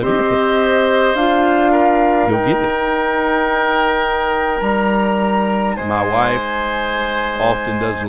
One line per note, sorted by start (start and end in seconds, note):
0.00 1.14 C4
0.00 1.17 G4
0.00 1.71 C5
0.00 1.15 D#5
1.14 2.29 D4
1.14 2.31 F4
1.14 2.31 F5
1.71 5.75 A#4
2.30 4.61 D#4
2.30 8.07 D#4
2.30 4.60 G5
4.60 5.76 G3
4.60 5.75 A#5
5.75 8.07 G#3
5.75 8.06 C5
5.75 8.06 G#5